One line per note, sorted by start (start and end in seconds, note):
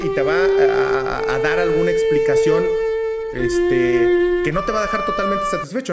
0.00 1.12 G4
1.15 3.38 A4
3.38 4.51 F4
4.53 5.64 D5